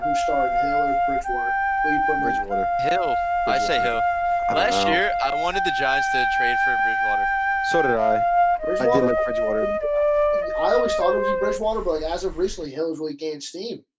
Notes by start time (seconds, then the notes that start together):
0.00 F5
1.23 G5
2.49 F5
5.51 G5
7.97 F5
8.58 D#5
9.80 D5
10.41 D#5
11.00 C5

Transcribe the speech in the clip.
Who's starting, Hill or Bridgewater? Who you putting in? Bridgewater. Hill. I say Hill. I Last know. year, I wanted the Giants to trade for Bridgewater. so did I. I did like Bridgewater. I always thought it was Bridgewater, but like as of recently, Hill's really gained steam.